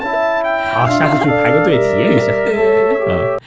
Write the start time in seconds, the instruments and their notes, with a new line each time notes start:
0.00 tuba C#4, trombone E4, horn E5, trumpet A5
0.43 trumpet G5
0.86 tuba D4, trombone F4, trumpet F5
1.27 trombone A4, horn D5
1.71 tuba G3, trombone A#4, trumpet E5
2.55 tuba A3, trombone A4, horn C#5
2.98 trombone G4